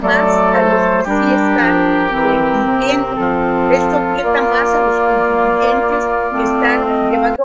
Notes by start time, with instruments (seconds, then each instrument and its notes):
0.00 bassoon F#3, clarinet A3, oboe A4, flute D5
0.53 flute C5
1.04 bassoon G3, clarinet D4, oboe G4, flute A#4
1.60 bassoon F3
2.09 bassoon E3, clarinet C4
2.64 bassoon C3
3.15 bassoon F3, oboe F4, flute A4
4.21 bassoon A#3, clarinet A#3, flute D5
6.31 bassoon A3, clarinet C4
6.86 flute D#5
7.10 flute F5